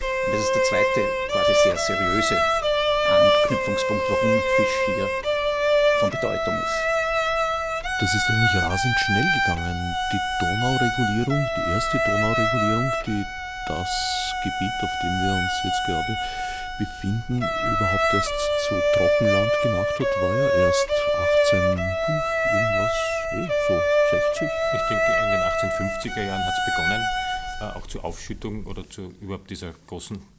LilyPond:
\new Staff \with { instrumentName = "violin" } { \time 4/4 \tempo 4 = 69 c''4. d''8 e''4 d''4 | c''2 d''4 e''4~ | e''4 fis''4 g''4 fis''4~ | fis''4 e''2 fis''4~ |
fis''1 | e''4 d''2 cis''4 | d''4 e''2 d''4 | e''2 fis''2 | }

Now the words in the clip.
Und das ist der zweite quasi sehr seriöse Anknüpfungspunkt, warum Fisch hier von Bedeutung ist. Das ist eigentlich rasend schnell gegangen. Die Donauregulierung, die erste Donauregulierung, die das Gebiet, auf dem wir uns jetzt gerade befinden, überhaupt erst zu Trockenland gemacht hat, war ja erst 18, puh, irgendwas, eh, so 60. Ich denke, in den 1850er Jahren hat es begonnen, äh, auch zur Aufschüttung oder zu überhaupt dieser großen